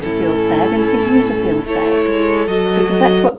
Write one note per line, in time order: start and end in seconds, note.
0.00 1.64 A2
0.00 1.64 C#4
0.00 1.66 E4
0.00 1.65 A4
1.64 2.05 A3
1.64 2.47 E4
1.64 3.29 A4
1.64 2.48 C#5
2.06 2.47 G#3
2.47 3.29 F#3
2.47 3.29 F#4
2.47 3.29 D#5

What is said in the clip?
to feel sad and for you to feel sad. Because that's what